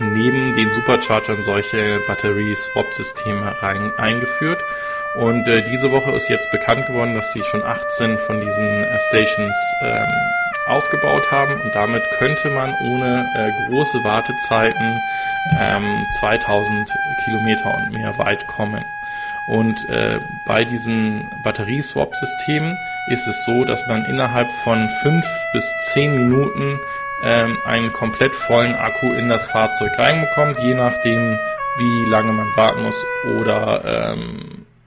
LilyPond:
\new Staff \with { instrumentName = "trumpet" } { \time 4/4 \tempo 4 = 57 a'4 c''2 d''4~ | d''4 e''2 d''4 | dis''4 f''4 d''4 dis''4 | g''4 gis''4 g''4 gis''4 |
g''4 gis''2.~ | gis''4 fis''2 gis''8 fis''8 | e''4 cis''2 e''4 | fis''8 e''8 dis''4 cis''4 b'4 | }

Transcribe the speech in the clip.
neben den Superchargern solche Batterie-Swap-Systeme eingeführt. Und äh, diese Woche ist jetzt bekannt geworden, dass sie schon 18 von diesen äh, Stations ähm, aufgebaut haben und damit könnte man ohne äh, große Wartezeiten ähm, 2000 Kilometer und mehr weit kommen. Und äh, bei diesen Batterieswap-Systemen ist es so, dass man innerhalb von fünf bis zehn Minuten ähm, einen komplett vollen Akku in das Fahrzeug reinbekommt, je nachdem, wie lange man warten muss oder ähm,